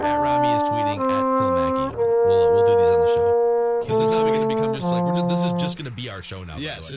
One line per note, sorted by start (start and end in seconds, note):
0.00 0.96 D4
0.96 1.93 C4
1.93 3.85 A#3
3.85 4.78 A3
4.78 5.75 F3